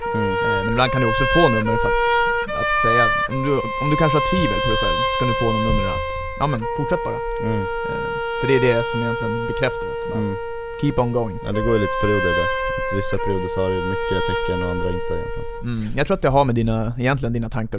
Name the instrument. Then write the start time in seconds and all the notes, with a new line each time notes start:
oboe
0.00 A#4
0.84 C5
1.64 A#4
2.47 D5
3.30 C5
6.60 A#4
11.53 C5
13.17 A#4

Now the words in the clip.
Mm. Eh, men ibland kan du också få nummer för att, att säga, om du, om du kanske har tvivel på dig själv, så kan du få någon nummer att, ja men fortsätt bara. Mm. Eh, för det är det som egentligen bekräftar att, bara, Mm. Keep on going. Ja det går ju lite perioder där, att vissa perioder så har du mycket tecken och andra inte egentligen Mm, jag tror att det har med dina, egentligen dina tankar